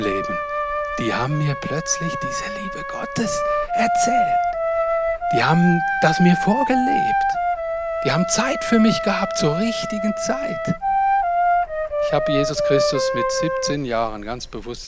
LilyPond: \new Staff \with { instrumentName = "flute" } { \time 4/4 \tempo 4 = 139 d''2. cis''4~ | cis''2.~ cis''8 d''8~ | d''8 f''2 e''4. | f''8 g''2~ g''8 a''8 g''8~ |
g''4 f''8 e''2~ e''8~ | e''1~ | e''4 g''4 f''4 dis''8 d''8 | dis''4 d''4 c''2 | }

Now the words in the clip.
Leben, die haben mir plötzlich diese Liebe Gottes erzählt. Die haben das mir vorgelebt. Die haben Zeit für mich gehabt, zur richtigen Zeit. Ich habe Jesus Christus mit 17 Jahren ganz bewusst,